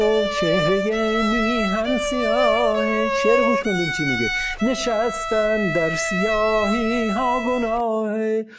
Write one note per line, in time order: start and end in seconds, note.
0.00 0.91 D5
0.92 1.83 E5
1.84 2.74 D5
2.74 3.63 C#5
3.63 4.55 F#5
4.58 7.79 E5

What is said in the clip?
و چهره میهن سیاه شعر گوش کن بین چی میگه. نشستن در سیاهی ها گناه